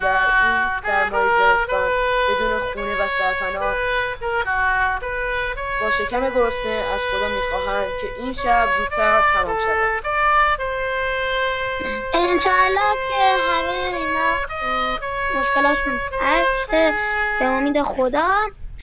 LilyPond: \new Staff \with { instrumentName = "oboe" } { \time 4/4 \tempo 4 = 108 fis'4. gis'8 ais'4 b'4~ | b'4 cis''4. b'4 ais'8 | fis'4 b'4 cis''4 b'4~ | b'2. cis''4 |
d''4 a'4 d''4 c''4~ | c''2 cis''4 c''4~ | c''4 cis''4 dis''4 cis''4~ | cis''4 c''4 gis'2 | }